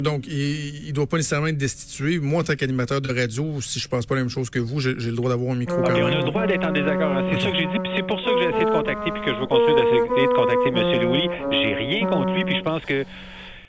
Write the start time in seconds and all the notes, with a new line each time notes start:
0.00 C#3
5.66 F3
6.35 F#3
8.22 B3
8.50 A3
8.84 G#3
9.49 A#3
10.07 B3
10.73 F3
11.37 C#3
11.99 F#3